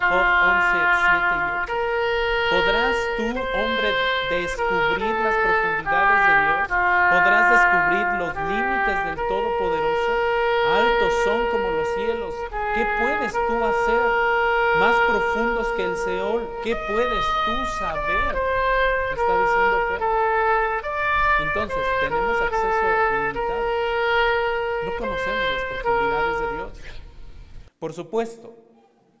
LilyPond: \new Staff \with { instrumentName = "oboe" } { \time 4/4 \tempo 4 = 72 f'2 ais'2 | c''4. ais'8 a'4 g'4 | f'2 g'4 ais'4~ | ais'2. gis'4 |
ais'1 | dis''4. d''8 c''4 ais'4 | a'4 d''4 c''8 ais'8 a'4 | ais'2 c''4 ais'4 | }